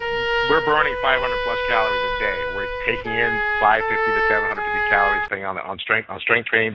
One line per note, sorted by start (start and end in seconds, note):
0.00 0.75 A#4
0.76 3.04 B4
3.04 3.78 G#4
3.78 4.54 A4
4.56 5.28 G#4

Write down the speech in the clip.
we're burning 500 plus calories a day. We're taking in 550 to 750 calories, depending on the, on strength on strength training